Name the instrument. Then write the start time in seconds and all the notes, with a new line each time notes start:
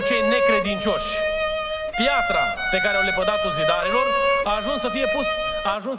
violin
0.00 C#5
0.64 D#5
1.93 F5
2.56 F#5
3.20 D#5
3.81 C#5
4.47 D#5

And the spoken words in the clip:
cei necredincioși. Piatra pe care o lepădat zidarilor a ajuns să fie, pus, a ajuns